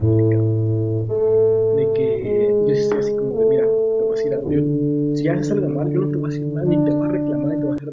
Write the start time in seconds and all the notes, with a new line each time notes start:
0.00 A2
1.08 A3
2.23 G#3
3.33 A3
4.46 D3
6.66 D4